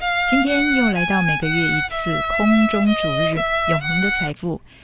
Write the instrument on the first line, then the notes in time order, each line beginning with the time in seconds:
violin
0.00 F5
0.46 F#5
0.95 G#5
1.42 F#5
1.90 E5
2.86 D#5
3.36 E5
3.81 F#5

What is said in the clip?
今天又来到每个月一次空中主日，永恒的财富。